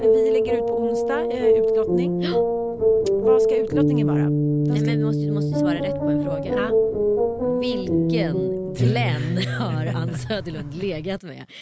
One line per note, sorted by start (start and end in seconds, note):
0.00 0.46 A3
0.47 1.39 A#3
1.40 1.86 A3
1.87 2.31 F3
2.31 2.77 A#3
2.79 3.02 A3
3.03 3.22 G3
3.22 3.68 A3
3.71 5.52 D3
5.52 5.75 D4
5.78 6.00 C#4
6.00 6.22 D4
6.22 6.46 C#4
6.48 6.68 B3
6.68 6.91 A3
6.93 7.16 G#3
7.16 7.39 A#3
7.39 7.85 B3
7.88 8.31 E3
8.31 8.77 F#3
8.78 10.16 B2